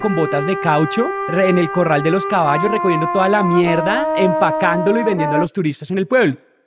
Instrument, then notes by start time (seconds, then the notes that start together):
trombone
0.00 G4
2.42 F4
3.65 D#4
5.16 D4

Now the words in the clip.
con botas de caucho en el corral de los caballos, recogiendo toda la mierda, empacándolo y vendiendo a los turistas en el pueblo.